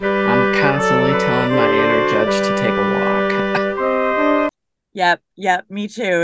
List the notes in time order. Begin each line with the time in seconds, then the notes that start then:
0.00 G3 G4 B4 D5
0.73 F#3 A4
1.11 B4
1.49 D3 G4 C5
1.87 F#4
2.24 G3 G4 B4
3.75 C4 C5 D#5
4.15 D4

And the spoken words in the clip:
I'm constantly telling my inner judge to take a walk. yep, yep, me too.